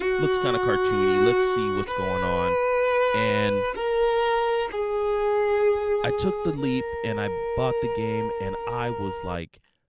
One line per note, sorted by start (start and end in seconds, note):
0.00 1.86 F#4
1.87 3.74 B4
3.75 4.69 A#4
4.71 6.56 G#4
6.56 9.35 A#4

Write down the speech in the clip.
looks kind of cartoony. Let's see what's going on. And I took the leap and I bought the game and I was like,